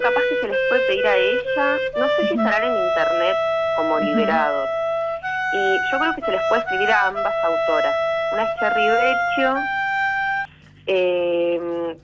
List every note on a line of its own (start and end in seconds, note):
0.00 0.48 B4
0.50 0.95 C5
0.95 1.43 B4
1.44 1.92 C5
1.93 2.36 D5
2.36 5.22 E5
5.22 6.17 F#5
6.21 6.65 E5
6.65 7.12 F#5
7.14 8.56 E5
8.56 9.51 F5
9.53 10.45 G5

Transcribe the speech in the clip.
capaz que se les puede pedir a ella, no sé si estarán en internet como liberados. Y yo creo que se les puede escribir a ambas autoras. Una es Cherry Vecchio, eh,